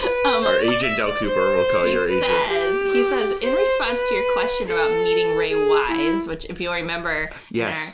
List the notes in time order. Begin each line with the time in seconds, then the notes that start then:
0.00 B4
0.41 C5
0.62 D5
0.81 E5
1.06 D5
1.24 C5
2.07 B4
2.48 G4
3.42 C5
3.82 B4
4.67 A4
5.48 G#4
5.88 E4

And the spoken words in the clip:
Um, Our agent Dale Cooper will call your agent. says he says in response to your question about meeting Ray Wise, which if you'll remember, Yes.